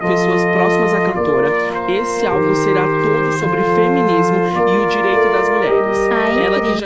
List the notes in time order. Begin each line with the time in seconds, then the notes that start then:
0.00 F3 F4 A4 D#5
1.15 A#3 A#4 D5
1.74 C5
2.27 D#3 G4
3.40 F3 F4 A4
4.52 A#3 A#4 D5
5.11 A3
5.65 G3 G4 D#5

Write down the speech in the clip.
pessoas próximas à cantora, esse álbum será todo sobre feminismo e o direito das mulheres. Ah, Ela que já